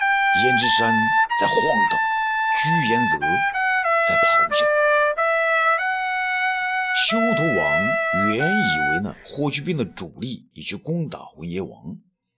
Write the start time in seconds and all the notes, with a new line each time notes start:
0.00 G5
0.62 A5
1.29 A#5
1.89 A5
3.20 G5
3.53 F#5
3.84 E5
4.50 D5
5.16 E5
5.78 F#5
7.08 E5
8.38 F#5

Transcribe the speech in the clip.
胭脂山在晃动，居延泽在咆哮。修图王原以为呢，霍去病的主力已去攻打浑邪王。